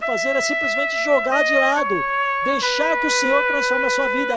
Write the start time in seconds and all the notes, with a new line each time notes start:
0.01 E5
1.30 D#5
1.75 C#5
2.61 B4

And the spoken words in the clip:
fazer é simplesmente jogar de lado Deixar que o Senhor transforme a sua vida,